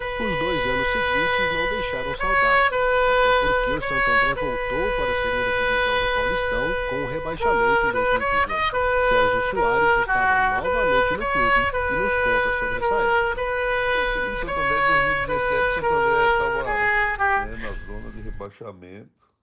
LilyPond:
\new Staff \with { instrumentName = "oboe" } { \time 4/4 \tempo 4 = 110 b'1 | cis''4 b'2 cis''4 | b'1~ | b'4. ais'4 b'8 cis''8 dis''8 |
b'4. ais'4 fis'4 b'8~ | b'8 cis''4 b'2 ais'8~ | ais'8 b'2 cis''4. | b'4 ais'4. gis'4 g'8 | }